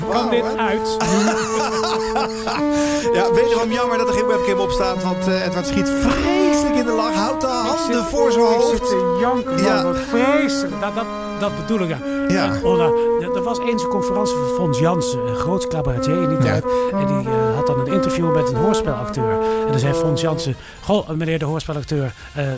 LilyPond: \new Staff \with { instrumentName = "bassoon" } { \time 4/4 \tempo 4 = 94 a1 | d'8. ais4 b2 fis16~ | fis8. cis'4 d'4 dis'4 e'16~ | e'8. ais4 b4 c'4 cis'16~ |
cis'8. gis2 cis'4 ais16~ | ais8. b2.~ b16~ | b4 c'4 b8 g8 a8 b8 | c'8 b8 a8 gis8 a4 e4 | }